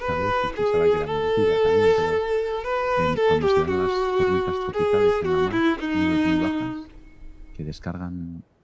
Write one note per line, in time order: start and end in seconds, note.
0.00 0.53 B4
0.56 1.06 G#4
1.06 2.64 A4
2.64 3.15 B4
3.15 3.41 A4
3.41 3.67 G4
3.67 4.73 F#4
4.73 5.24 G#4
5.24 5.50 F#4
5.51 5.78 E4
5.79 6.85 D#4